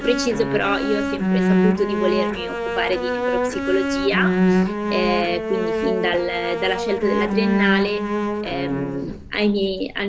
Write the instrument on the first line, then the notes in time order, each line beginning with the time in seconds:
cello
0.00 C#4
0.33 C#3
0.61 C#4
1.19 F#3
1.76 G#3
2.34 A#3
2.93 B3
3.53 C#4
4.11 F#3
4.66 G#3
5.25 A3
6.16 A#3
7.01 G#3
7.29 G3
7.86 G#3
8.49 C#3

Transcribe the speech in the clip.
preciso, però io ho sempre saputo di volermi occupare di neuropsicologia, eh, quindi fin dal, dalla scelta della triennale ehm, miei, al